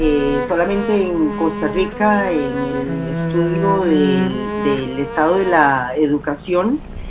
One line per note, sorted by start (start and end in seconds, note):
0.00 0.48 B3
0.51 0.98 A#3
0.98 1.91 G#3
1.91 2.87 B3
2.87 3.82 E3
3.83 4.30 F#3
4.30 4.78 G#3
4.79 5.70 A#3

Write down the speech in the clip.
solamente en Costa Rica, en el estudio del, del estado de la educación,